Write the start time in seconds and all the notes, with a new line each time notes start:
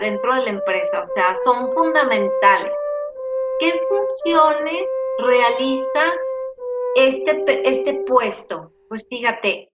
0.00 C5
0.54 D5
1.07 C5
1.32 B4
1.56 C5
2.60 D5
3.15 C5
4.20 D5
4.72 C5
6.58 B4
7.11 G4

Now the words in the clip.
dentro de la empresa, o sea, son fundamentales. ¿Qué funciones realiza este, este puesto? Pues fíjate,